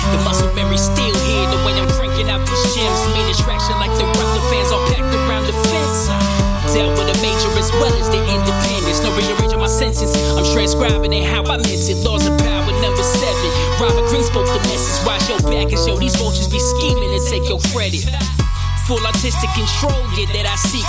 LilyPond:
\new Staff \with { instrumentName = "bassoon" } { \time 4/4 \tempo 4 = 109 g8 fis8 g4 c'2~ | c'8 b8 a4 gis4 a4 | b4 c'4 a4 g4 | d4 a4 ais8 a8 g4 |
d4 a4 d2~ | d2 d'4 b4~ | b4 ais4 b8 b,8 cis4 | d8 e8 fis4 b2 | }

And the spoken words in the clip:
The muscle memory still here. The way I'm cranking out these gems. Main attraction like the Rutger fans all packed around the fence. Dealt with a major as well as the independence. No rearranging my sentence. I'm transcribing it how I meant it. Laws of power number seven. Robert Greene spoke the message. Watch your back and show these vultures be scheming and take your credit. Full artistic control, yeah, that I see.